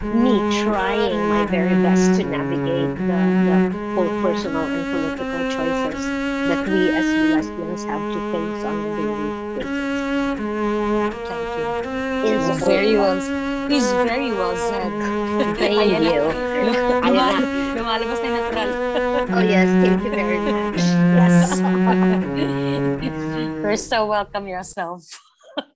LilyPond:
\new Staff \with { instrumentName = "cello" } { \time 4/4 \tempo 4 = 81 gis4 ais8 gis8 fis4 cis4 | fis4 gis4 cis'4 c'4 | cis'4 dis'4 gis2~ | gis4 cis'4 gis4 ais4 |
c'4 cis'4. b8 ais4 | gis4 ais4 b4 cis'4 | ais4 b4 fis4 gis4 | f4 fis4 cis4 dis4 | }